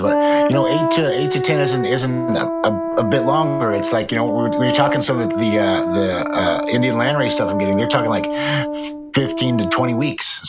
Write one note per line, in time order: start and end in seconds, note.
0.03 0.51 D4
0.51 1.01 E4
1.01 2.02 F#4
2.03 4.07 E4
4.09 5.08 D4
5.08 6.09 E4
6.12 9.16 D4
9.16 10.17 E4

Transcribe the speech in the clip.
But you know, eight to eight to ten isn't isn't a, a, a bit longer. It's like you know we're, we're talking some of the uh, the uh, Indian landrace stuff I'm getting. They're talking like 15 to 20 weeks.